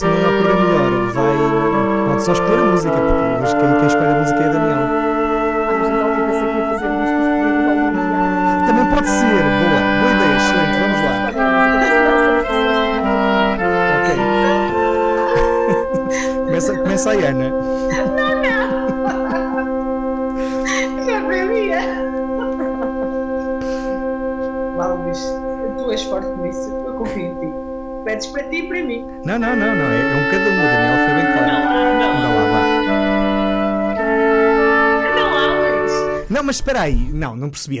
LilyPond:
<<
  \new Staff \with { instrumentName = "flute" } { \time 4/4 \tempo 4 = 53 d''4 cis''4 d''8 e''8 f''4 | e''2 fis''4 a''4 | g''2 e''2 | f''8 a''4. g''2~ |
g''1~ | g''1~ | g''2. fis''4~ | fis''4 e''4. d''4. | }
  \new Staff \with { instrumentName = "oboe" } { \time 4/4 ais'4 a'2.~ | a'1 | b'2 g'4 c''8 ais'8 | a'8 ais'8 c''2.~ |
c''1~ | c''1~ | c''2 a'2 | b'2 a'2 | }
  \new Staff \with { instrumentName = "clarinet" } { \time 4/4 g'8 f'8 e'4 f'8 cis'8 d'4~ | d'4 cis'4 d'2~ | d'2 c'8 d'8 c'4 | f'2 e'2~ |
e'1~ | e'1~ | e'2. d'4~ | d'2 cis'4 fis'4 | }
  \new Staff \with { instrumentName = "bassoon" } { \time 4/4 g4 a8 g8 f8 e8 d4 | a2 d'4 fis4 | g2 c'8 ais8 a8 g8 | f8 g8 a8 ais8 c'2~ |
c'1~ | c'1~ | c'2 cis'4 d'8 cis'8 | b8 a8 g4 a4 d4 | }
>>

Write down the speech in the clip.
Se não ocorrer melhor, vai. Pode só escolher a música, porque hoje quem, quem escolhe a música é a Daniela. Ah, mas então eu pensei que ia fazer discos pedidos ao Luís e à Ana. Também pode ser, boa, boa ah, ideia, excelente, okay. vamos Vocês lá. escolhem a música, vocês vão ser as pessoas que vão telefonar. Ok. É começa, começa a Ana. Não, não! Sabia! Lá, Luís, tu és forte nisso, eu confio em ti. Pedes para ti e para mim. Não, não, não, não. É, é um cada um. A Daniela foi bem clara. Anda lá, anda lá. Anda lá, vá. Anda lá, Luís. Não, mas espera aí. Não, não percebi.